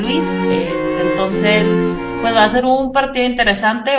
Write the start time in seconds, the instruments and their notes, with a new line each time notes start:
0.00 cello F#3, viola C#4, violin A#4
0.65 cello D#3, viola D#4, violin F#4 C5
1.29 cello F3, viola C4, violin F4 A4
1.94 cello A#2, viola C#4, violin A#4